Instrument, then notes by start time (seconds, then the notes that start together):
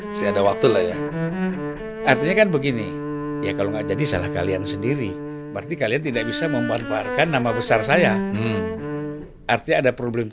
cello
0.00 G#3
0.47 A3
0.92 D3
1.12 E3
1.32 F#3
1.54 D3
1.78 A3
2.64 D3
6.13 D4
6.81 C#4
7.02 B3
7.25 A#3
7.45 B3
7.66 A3
7.91 G3
8.35 A3
8.77 D3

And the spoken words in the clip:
Masih ada waktu lah ya. Artinya kan begini, ya kalau nggak jadi salah kalian sendiri. Berarti kalian tidak bisa memanfaatkan nama besar saya. Hmm. Artinya ada problem